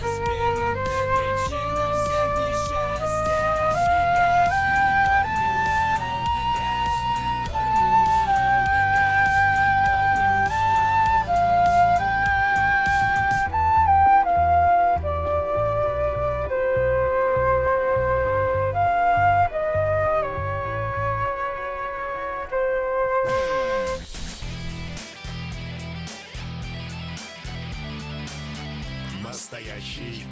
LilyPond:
\new Staff \with { instrumentName = "flute" } { \time 4/4 \tempo 4 = 80 ais'4 c''4 d''2 | dis''4 f''4 g''4 a''4 | ais''2 a''4 g''4~ | g''2 a''4 f''4 |
g''2 a''8 g''8 f''4 | d''2 c''2~ | c''4 f''4 dis''4 cis''4~ | cis''2 c''2 | }